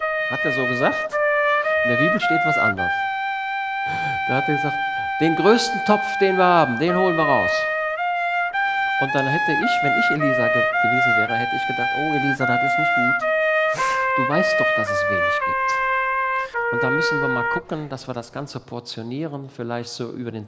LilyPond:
\new Staff \with { instrumentName = "trumpet" } { \time 4/4 \tempo 4 = 109 dis''2 d''4 dis''4 | f''4 g''2.~ | g''1~ | g''8 dis''2 f''4 g''8~ |
g''8 gis''4 f''4 dis''4 f''8~ | f''8 g''2 f''4. | dis''4 c''4 dis''4 d''4 | c''2 ais'2 | }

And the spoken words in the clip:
Hat er so gesagt? In der Bibel steht was anderes. Da hat er gesagt, den größten Topf, den wir haben, den holen wir raus. Und dann hätte ich, wenn ich Elisa ge gewesen wäre, hätte ich gedacht, oh Elisa, das ist nicht gut. Du weißt doch, dass es wenig gibt. Und da müssen wir mal gucken, dass wir das Ganze portionieren, vielleicht so über den